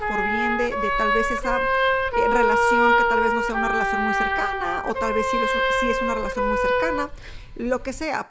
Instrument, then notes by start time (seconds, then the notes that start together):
oboe
0.00 G#4
0.70 C#5
1.42 C5
2.11 A#4
3.53 G4
4.94 C5
6.35 B4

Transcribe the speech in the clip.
por bien de, de tal vez esa eh, relación que tal vez no sea una relación muy cercana o tal vez sí, es una relación muy cercana, lo que sea,